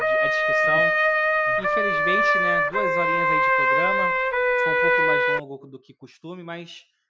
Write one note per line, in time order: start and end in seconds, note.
0.00 1.61 D#5
1.63 2.70 D5
2.74 4.31 C5
4.31 5.39 B4